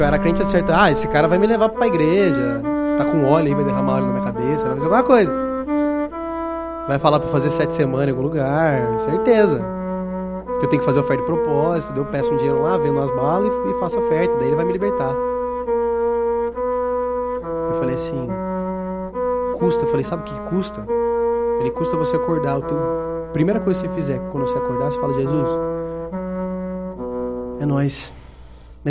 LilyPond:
\new Staff \with { instrumentName = "bassoon" } { \time 4/4 \tempo 4 = 69 g4 a4 b8 cis'8 d'4 | g4 a8 b8 c'8 d'8 e'4 | e2 a4 fis4 | b4 ais8 gis8 ais4 b4 |
ais4 b4 ais4 b4 | e4 fis4 b8 ais8 gis4 | ais4 b4 e4 fis4 | b4 e4 fis4 b,4 | }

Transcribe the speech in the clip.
eu era crente, de certo, ah, esse cara vai me levar para a igreja, tá com óleo aí, vai derramar óleo na minha cabeça, vai fazer alguma coisa. Vai falar para fazer sete semanas em algum lugar, certeza. Que eu tenho que fazer oferta de propósito, eu peço um dinheiro lá, vendo umas balas e, e faço oferta, daí ele vai me libertar. Eu falei assim, custa, eu falei, sabe o que custa? Eu falei, custa você acordar, o teu primeira coisa que você fizer quando você acordar, você fala, Jesus, é nós. Me